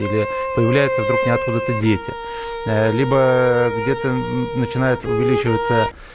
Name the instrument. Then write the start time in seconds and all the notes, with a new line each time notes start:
violin
0.00 C5
1.83 A#4
5.04 G#4
5.45 A#4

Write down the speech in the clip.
или появляются вдруг неоткуда-то дети, э, либо где-то начинают увеличиваться